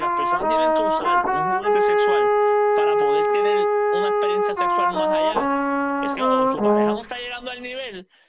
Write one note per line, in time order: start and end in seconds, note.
0.00 0.41 F4
0.42 1.03 D#4
1.04 1.24 F4
1.26 1.63 F#4
1.63 4.56 G#4
4.56 4.94 F4
4.94 5.34 D#4
5.38 6.17 C#4
6.17 6.57 C4
6.58 6.99 G#3